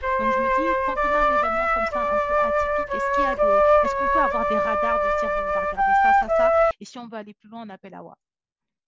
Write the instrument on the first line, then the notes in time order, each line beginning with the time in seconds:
flute
0.02 C5
0.96 D5
1.42 E5
1.91 D5
2.88 C#5
3.37 D5
3.84 C#5
4.31 D5
5.76 G5
6.27 E5